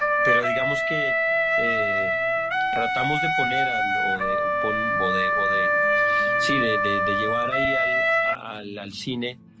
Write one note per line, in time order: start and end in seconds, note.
0.00 0.42 D5
0.43 2.50 E5
2.50 4.17 F#5
4.19 7.51 D5
7.51 8.34 E5